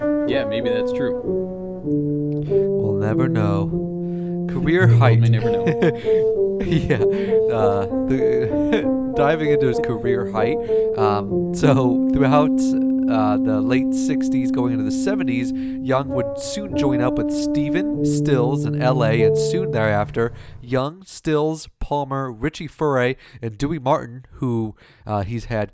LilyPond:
\new Staff \with { instrumentName = "tuba" } { \time 4/4 \tempo 4 = 97 d'8 cis'8 b4 fis4 d4 | g4 e4 f4.~ f16 ais,16~ | ais,8. ais4 a8 g8 f8 g8 a16~ | a16 ais8 c'8 a8 d'8 c'8 ais8 a8 ais16~ |
ais16 g8 ais8 a8 g8 f8 c'4~ c'16~ | c'1~ | c'2 cis'4 d'4~ | d'4 d2 a4 | }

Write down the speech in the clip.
Yeah, maybe that's true. We'll never know. Career The height. world may never know. yeah. Uh, the diving into his career height. Um, so throughout uh, the late '60s, going into the '70s, Young would soon join up with Stephen Stills in L.A. and soon thereafter, Young, Stills, Palmer, Richie Furay, and Dewey Martin, who uh, he's had